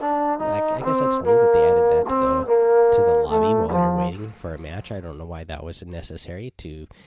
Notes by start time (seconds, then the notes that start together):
0.00 D4
0.38 D#4
0.83 C4
1.23 A#3
2.08 C4
2.46 A#3
3.28 A3
3.71 F3